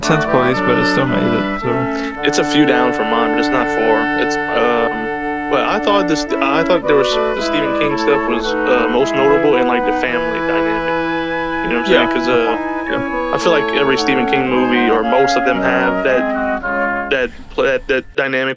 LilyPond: <<
  \new Staff \with { instrumentName = "flute" } { \time 4/4 \tempo 4 = 112 d''2 e''2 | fis''1~ | fis''2.~ fis''8. e''16~ | e''8. d''4 e''8 d''8 cis''4 b'16~ |
b'8. e''4 fis''4 gis''4~ gis''16~ | gis''1~ | gis''2 fis''4 gis''8 fis''8 | f''4 dis''2 cis''4 | }
  \new Staff \with { instrumentName = "oboe" } { \time 4/4 fis'8 g'8 a'4 b'4 a'4~ | a'1~ | a'1~ | a'8. b'2 a'8. gis'16 fis'16~ |
fis'8. gis'4 b'2~ b'16~ | b'1 | cis''2. c''4 | gis'4 ais'4 gis'8 fis'8 f'4 | }
  \new Staff \with { instrumentName = "clarinet" } { \time 4/4 a4 d'2 cis'4 | d'1~ | d'2.~ d'8. e'16~ | e'8. fis'4 e'2 dis'16~ |
dis'8. e'4. dis'8 e'4~ e'16~ | e'1~ | e'2 dis'8 cis'8 dis'4 | cis'2 c'4 gis4 | }
  \new Staff \with { instrumentName = "bassoon" } { \time 4/4 d8 e8 fis4 g4 a4 | d1~ | d2~ d8. d'4 cis'16~ | cis'8. b8 a8 gis4 a4~ a16~ |
a8. gis8 e8 b4 e4~ e16~ | e2 e'4~ e'16 dis'8. | cis'8 b8 a2 gis4 | cis'4 fis4 gis4 cis4 | }
>>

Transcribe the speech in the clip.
tenth place, but it still made it. So, It's a few down from mine, but it's not far. It's um, but I thought this. I thought there was the Stephen King stuff was uh, most notable in like the family dynamic. You know what I'm saying? Yeah. Because uh, Yeah. I feel like every Stephen King movie or most of them have that that that, that dynamic